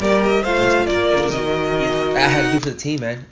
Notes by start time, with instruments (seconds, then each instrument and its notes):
0.00 cello G3, viola G4, violin A#4 D5
0.23 violin D#5
0.42 cello A3, viola F4, violin C5 F5
0.86 cello A#3, violin A#4 D5
1.29 cello D#3, viola F#4, violin D#5
2.15 cello D#4, violin F#5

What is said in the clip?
And Thanks, man. it was a yeah. I had to do for the team, man.